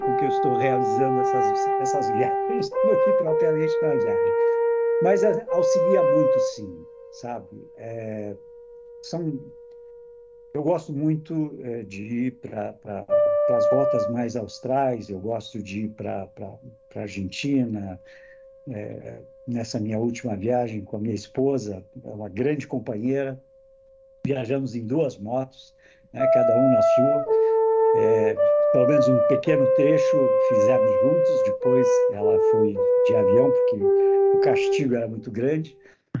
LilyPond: \new Staff \with { instrumentName = "horn" } { \time 4/4 \tempo 4 = 55 g'2~ g'8 c''8 ais'4~ | ais'4 c''4 ais'2~ | ais'1 | d''4 c''2.~ |
c''1~ | c''1 | e''4 a'4 d''4 c''4~ | c''4 b'8 a'8 b'4 g'4 | }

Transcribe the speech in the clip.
com que eu estou realizando essas, essas viagens, do que propriamente na viagem. Mas auxilia muito, sim, sabe? É, são eu gosto muito é, de ir para as rotas mais austrais, eu gosto de ir para a Argentina. É, nessa minha última viagem com a minha esposa, é uma grande companheira, viajamos em duas motos, né, cada um na sua. É, pelo menos um pequeno trecho fizemos juntos, depois ela foi de avião, porque o castigo era muito grande.